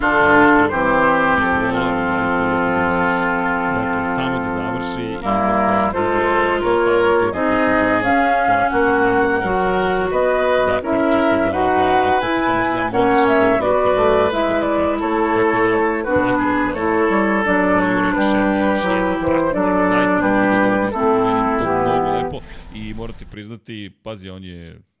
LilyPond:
<<
  \new Staff \with { instrumentName = "flute" } { \time 4/4 \tempo 4 = 86 a'4 c''4 a'2~ | a'2.~ a'8 ais'8~ | ais'8 c''4 cis''4 dis''4 f''8~ | f''8 fis''2 dis''4 e''8~ |
e''8 fis''4 gis''4 fis''8 e''8 d''8~ | d''8 e''8 d''8 cis''4. b'4 | cis''4 d''8 cis''8 b'4. c''8 | d''4 b'4 a'4 g'4 | }
  \new Staff \with { instrumentName = "oboe" } { \time 4/4 f'4 g'4. f'4.~ | f'2.~ f'8 e'8~ | e'8 a'4 ais'4 gis'4.~ | gis'8 fis'4 ais'4 b'4 ais'8~ |
ais'8 b'2 cis''4 b'8~ | b'4. a'4. fis'8 gis'8 | a'2 g'2 | a'4 g'4 e'2 | }
  \new Staff \with { instrumentName = "clarinet" } { \time 4/4 d'4 c'2.~ | c'2.~ c'8 ais8~ | ais8 f'2 dis'4 cis'8~ | cis'4. fis'2 e'8~ |
e'8 fis'4 e'4 cis'4 fis'8~ | fis'8 e'2~ e'8 d'4 | e'4 d'2 e'4 | d'2 c'4 b4 | }
  \new Staff \with { instrumentName = "bassoon" } { \time 4/4 d4 e4 f2~ | f2.~ f8 g8~ | g8 gis4 ais4 c'4 cis'8~ | cis'8 ais4 fis4 b4 cis'8~ |
cis'8 dis'4 e'4 ais4 b8 | a8 gis4 a4. b4 | a8 g8 fis4 g4 fis8 e8 | fis4 g4 a4 e4 | }
>>